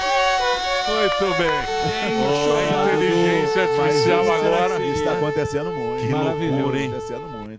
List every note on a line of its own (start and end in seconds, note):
0.00 0.39 C#5
0.39 0.59 B4
0.63 0.84 C#5
0.85 1.24 D5
1.24 1.43 C#5
1.43 1.63 B4
1.66 7.45 A4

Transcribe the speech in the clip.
Muito bem. A inteligência artificial agora. Isso está acontecendo muito. Que loucura, hein? acontecendo muito.